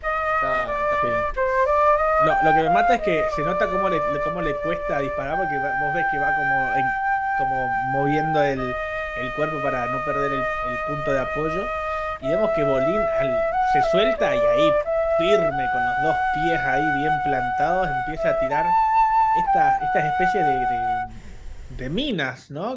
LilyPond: \new Staff \with { instrumentName = "flute" } { \time 4/4 \tempo 4 = 91 dis''4 d''4 c''8 d''8 dis''8 g''8 | f''8 dis''8 d''2. | g''1~ | g''4 dis''2.~ |
dis''2~ dis''8 e''4.~ | e''8 fis''8 e''8 d''4 e''4 fis''8~ | fis''2.~ fis''8 e''8 | a''4. g''8 fis''2 | }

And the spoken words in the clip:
Está, está Sí. Lo, lo que me mata es que se nota cómo le, cómo le cuesta disparar, porque vos ves que va como, en- como moviendo el, el cuerpo para no perder el, el punto de apoyo. Y vemos que Bolín al- se suelta y ahí firme, con los dos pies ahí bien plantados, empieza a tirar estas estas especies de, de- de minas, ¿no?